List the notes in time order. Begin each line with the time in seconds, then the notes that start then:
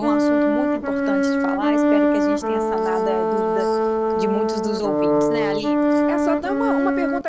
0.00 D4
0.81 C#4
1.60 D4
2.41 A3
4.81 D3
5.61 D4
6.43 C#4